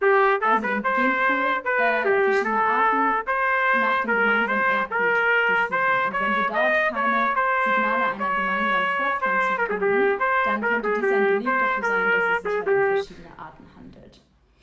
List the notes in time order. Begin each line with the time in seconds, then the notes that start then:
0.01 G4
0.40 A4
0.62 B4
0.83 C5
1.64 B4
2.05 G4
2.44 A4
3.26 C5
4.07 A#4
4.47 C5
4.91 A#4
5.71 C5
6.12 C#5
6.53 D#5
6.95 C#5
7.35 C5
8.19 C#5
9.21 C5
9.58 A#4
9.69 G#4
9.80 G4
10.19 C5
10.62 A#4
10.83 G#4
11.02 G4
11.45 C5
11.82 A#4
12.45 G#4
12.66 G4